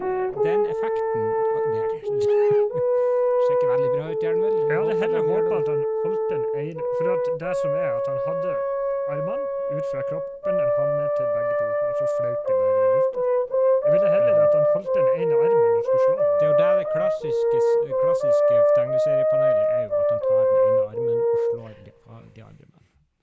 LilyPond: \new Staff \with { instrumentName = "horn" } { \time 4/4 \tempo 4 = 89 fis'8 gis'8 a'2 gis'4 | b'2 a'2~ | a'2 b'4 cis''4~ | cis''2.~ cis''8 d''8~ |
d''2~ d''8 c''4 b'8 | c''8 d''4. c''8 ais'4 c''8 | d''4 dis''8 ais'4 c''8 d''4 | dis''4. d''8 c''4 ais'4 | }